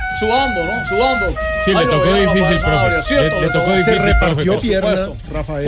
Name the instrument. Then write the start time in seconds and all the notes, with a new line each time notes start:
trumpet
0.00 F#5
0.86 F5
1.35 D#5
1.71 C#5
2.18 D#5
2.61 F5
3.05 D#5
3.47 F5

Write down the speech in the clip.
Sudando, ¿no? Sudando. Sí, Ahí le tocó difícil, profe. ¿cierto? Le, le tocó Se difícil, repartió profe, pierna. Rafael.